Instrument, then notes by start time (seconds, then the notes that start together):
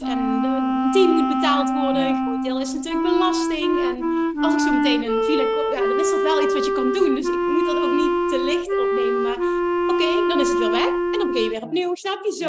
clarinet
0.00 C4
2.86 E4
3.58 F4
3.98 E4
4.33 D4
5.04 A4
5.76 G4
7.21 F4
8.65 G4
9.36 F4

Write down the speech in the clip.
En een team moet betaald worden. Een groot deel is natuurlijk belasting. En als ik zo meteen een file ja, dan is dat wel iets wat je kan doen. Dus ik moet dat ook niet te licht opnemen. Maar oké, dan is het weer weg. En dan begin je weer opnieuw, snap je zo?